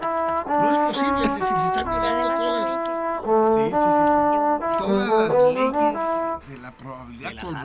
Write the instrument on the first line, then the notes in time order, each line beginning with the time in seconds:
trombone
0.00 E4
0.47 D4
0.94 C#4
1.40 F#4
1.85 E4
3.25 A3
3.71 D4
4.60 E4
4.86 G3
5.06 A3
5.31 B3
5.54 C4
5.72 D4
5.94 E4